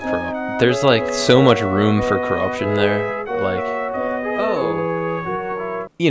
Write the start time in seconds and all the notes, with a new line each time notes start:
0.00 C4 D#4 D#5 G#5
0.33 F#5
0.65 C#4 G#4 C#5 E5
0.98 B3
1.30 A#3 F#4
1.95 B3 B4 D#5
2.59 G#3 G#4 E5
3.26 A#3 F#4 C#5 F#5
3.57 E5
3.93 B3 D#5
4.23 G#4 B4
4.42 A4
4.56 E3 G#4 C#5
5.24 F#3 F#4 A#4
5.58 E4